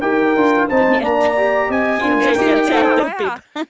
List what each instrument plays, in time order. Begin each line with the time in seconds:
0.00 tuba D#4, trombone G4, horn A#4, trumpet G5
0.35 tuba D4, trombone F4
0.68 tuba C4, trombone D#4, horn C5, trumpet A5
1.00 tuba A#3, trombone D4, horn D5, trumpet A#5
1.36 trombone G4
1.68 tuba C4, horn D#5, trumpet G#5
2.00 tuba D4, trombone F4, horn A#4
2.35 tuba D#4, trombone G4, trumpet G5
2.71 trombone A4, horn C5